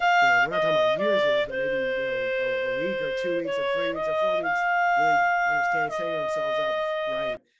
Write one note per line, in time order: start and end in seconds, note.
0.00 0.49 F5
0.50 0.97 D#5
0.97 1.47 D5
1.49 3.44 C5
3.44 3.93 C#5
3.94 4.42 D#5
4.42 5.89 F5
5.89 7.36 D#5